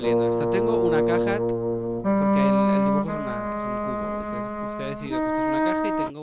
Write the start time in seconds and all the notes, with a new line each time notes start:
0.00 A#2
2.03 G3
3.06 G#3
5.09 D#4